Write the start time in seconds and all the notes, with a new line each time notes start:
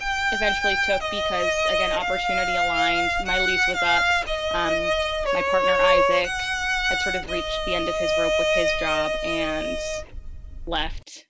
0.00 G5
1.00 D#5
2.01 F5
3.25 F#5
3.74 F5
4.26 D#5
5.25 C#5
6.23 F#5
7.28 D#5